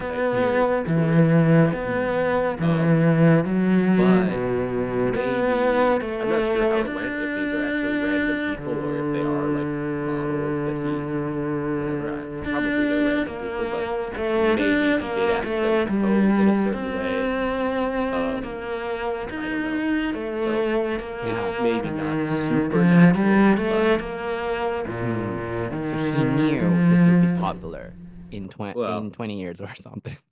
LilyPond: \new Staff \with { instrumentName = "cello" } { \time 4/4 \tempo 4 = 70 b4 e4 b4 e4 | fis4 b,4 b4 a4 | d'2 d2~ | d2~ d8 d'4 ais8~ |
ais8 a8 d'8 ais8 a8 g4 c'8~ | c'4. ais4 dis'4 a8~ | a8 ais4 dis4 f8 g8 a8 | ais4 ais,4 dis4 f4 | }